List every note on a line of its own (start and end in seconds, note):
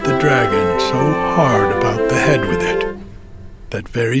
0.00 0.24 C4
0.00 0.21 E4
0.00 0.50 G4
0.00 0.97 E5
0.21 0.49 B3
0.21 0.45 D4
0.47 0.74 A3
0.47 1.45 C4
0.47 1.48 A4
0.74 0.98 G3
0.97 1.48 F3
0.97 1.95 D5
1.45 1.94 G3
1.45 1.93 B3
1.45 1.72 G4
1.72 1.96 F4
1.93 2.19 A3
1.93 2.42 C4
1.93 2.46 E4
1.93 2.94 C5
2.22 2.47 G3
2.46 2.70 F3
2.46 2.95 F4
2.46 2.95 A4
2.70 2.95 G3